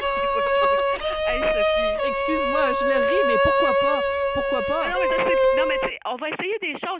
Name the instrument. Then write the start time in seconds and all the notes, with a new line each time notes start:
violin
0.00 C#5
1.00 D#5
1.98 C#5
4.94 C5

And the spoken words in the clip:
il va jouer. Hey, Sophie. Excuse-moi, je le ris, mais pourquoi pas? Pourquoi pas? non, mais, non, mais tu sais, on va essayer des choses.